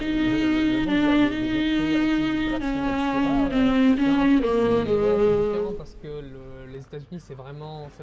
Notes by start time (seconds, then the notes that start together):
0.00 D#4
0.87 D4
1.30 D#4
2.60 C#4
3.51 C4
3.97 C#4
4.42 A#3
4.86 G#3